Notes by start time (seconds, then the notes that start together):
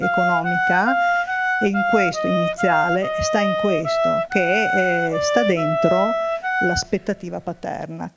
0.00 F5
0.42 F#5
0.83 F5
1.26 F#5
1.72 F5
2.13 D#5
2.56 F5
3.00 D#5
3.83 E5
4.29 F#5
5.11 D5
5.55 E5
6.41 F#5